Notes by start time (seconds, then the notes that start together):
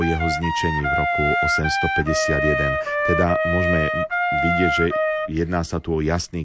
0.00 G5
0.19 F5
0.42 A#5
0.83 F5
1.63 G5
2.05 D#5
2.85 D5
3.27 D#5
4.09 F5
4.90 D#5